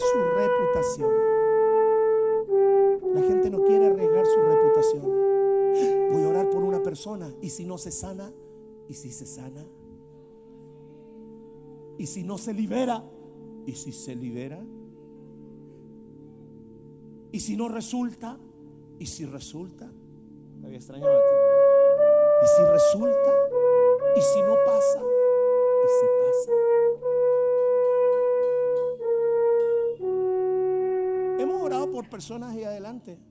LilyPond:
\new Staff \with { instrumentName = "horn" } { \time 4/4 \tempo 4 = 60 b'4 a'4. g'8 fis'8 g'8 | a'4 g'2 a'4~ | a'1~ | a'1~ |
a'1~ | a'4 cis''4 d''4 cis''8 b'8 | cis''4 b'4. ais'8 b'4~ | b'4 ais'4 fis'2 | }